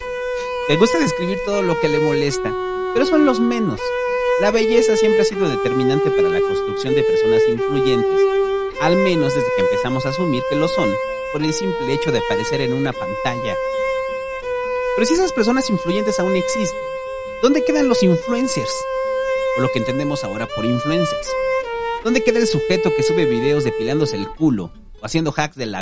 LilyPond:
\new Staff \with { instrumentName = "violin" } { \time 4/4 \tempo 4 = 79 b'2 ais'4 fis'4~ | fis'4 b'4 a'4 g'4~ | g'4 a'4 g'4. c''8 | b'4 c''2 ais'4~ |
ais'4 c''2 b'4 | c''2. b'4 | c''2. d''4 | c''8 ais'8 a'2. | }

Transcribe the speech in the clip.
que gusta describir todo lo que le molesta, pero son los menos. La belleza siempre ha sido determinante para la construcción de personas influyentes, al menos desde que empezamos a asumir que lo son por el simple hecho de aparecer en una pantalla. Pero si esas personas influyentes aún existen, ¿dónde quedan los influencers? O lo que entendemos ahora por influencers. ¿Dónde queda el sujeto que sube videos depilándose el culo o haciendo hacks de la